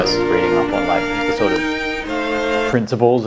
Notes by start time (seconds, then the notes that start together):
0.00 A#2 D4 F4 A#4
0.69 A#3 A#4 F5
1.35 D#4 G5
2.05 A3 C5 F5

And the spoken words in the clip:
was reading up on like the sort of principles